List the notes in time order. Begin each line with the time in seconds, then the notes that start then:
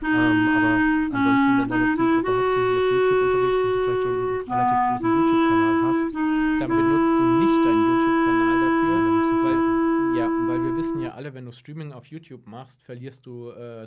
0.02 D#4
1.11 C#4
1.68 D#4
1.95 E4
2.22 F#4
4.46 B3
5.00 E4
6.11 D#4
6.66 E4